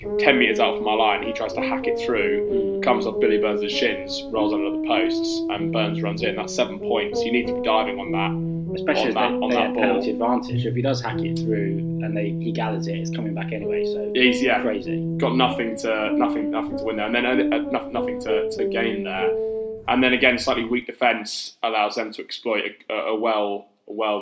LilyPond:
\new Staff \with { instrumentName = "tuba" } { \time 4/4 \tempo 4 = 97 gis2 cis'8 c'8 ais8 gis8 | g4 gis4 cis'4 dis'4 | e'4 e4 fis4 gis8 ais8 | b4 e4 fis4 b4~ |
b4 b,4 e2~ | e2 gis4 b4 | e4 cis'4 d'4 cis'4 | d'8 cis'8 b8 a8 g4 a4 | }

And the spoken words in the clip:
10 metres out from our line. He tries to hack it through, Mm. comes off Billy Burns' shins, rolls under the posts, and Burns runs in. That's seven points. You need to be diving on that. Especially On as that- they, they had ball. penalty advantage. So if he does hack it through and they he gathers it, it's coming back anyway. So He's yeah, crazy. got nothing to nothing nothing to win there, and then uh, uh, nothing nothing to, to gain there, and then again slightly weak defence allows them to exploit a, a well a well